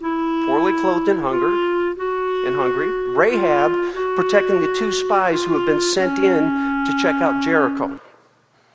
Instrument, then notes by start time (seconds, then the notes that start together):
clarinet
0.00 E4
1.28 F4
1.95 F#4
3.28 F4
3.92 F#4
5.29 F4
5.97 C#4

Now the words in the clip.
poorly clothed and hungered, and hungry. Rahab protecting the two spies who have been sent in to check out Jericho.